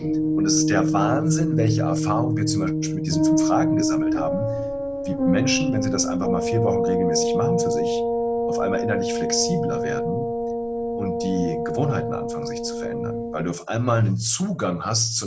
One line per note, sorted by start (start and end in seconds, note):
0.00 3.10 D#3
3.11 4.14 D#4
4.15 5.18 C#4
5.18 6.21 C4
6.23 13.47 A#3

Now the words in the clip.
Und es ist der Wahnsinn, welche Erfahrung wir zum Beispiel mit diesen fünf Fragen gesammelt haben, wie Menschen, wenn sie das einfach mal vier Wochen regelmäßig machen für sich, auf einmal innerlich flexibler werden und die Gewohnheiten anfangen sich zu verändern, weil du auf einmal einen Zugang hast zu